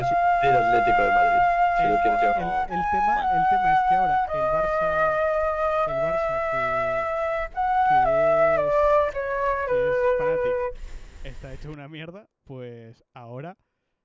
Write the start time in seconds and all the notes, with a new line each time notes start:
0.00 F5
2.39 F#5
2.70 G#5
3.21 F#5
4.27 D#5
5.87 E5
7.54 F#5
8.05 E5
8.57 D5
9.13 C#5
9.67 B4